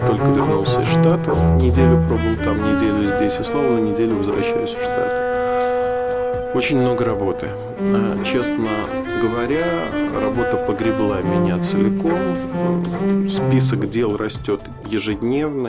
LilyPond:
\new Staff \with { instrumentName = "double bass" } { \time 4/4 \tempo 4 = 139 b,8 cis8 dis8 b,8 e4 e,4 | e4 e'8 d'8 cis'4 b4 | ais4. gis8 ais4 b4~ | b1~ |
b2 g4 c'8 d'8 | e'8 c'8 f'4 e'4 d'8 c'8 | b4 c'4 f4 g4 | c'4 f4 g4 c4 | }